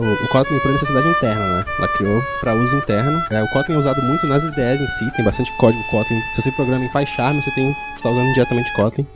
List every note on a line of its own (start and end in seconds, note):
0.01 0.42 B4
0.43 0.84 C#5
0.84 1.23 D5
1.23 1.65 E5
1.66 2.03 D5
2.03 2.44 C#5
2.44 2.85 D5
2.89 3.30 E5
3.31 3.69 F#5
3.69 4.51 E5
4.51 5.13 F#5
5.13 5.32 G5
5.32 6.96 A5
6.96 7.99 G#5
8.01 8.42 A5
8.42 8.83 G#5